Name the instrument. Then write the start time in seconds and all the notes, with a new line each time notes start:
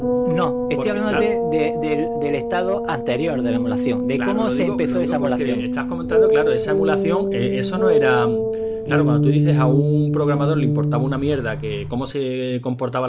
tuba
0.00 B3
1.13 A#3
3.33 B3
6.10 A3
6.65 G3
7.76 A3
8.87 D3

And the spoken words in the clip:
no, estoy hablando del, estado anterior de la emulación, de cómo se empezó esa emulación. Estás comentando, claro, esa emulación, eh, eso no era. Claro, cuando tú dices a un programador le importaba una mierda que cómo se comportaba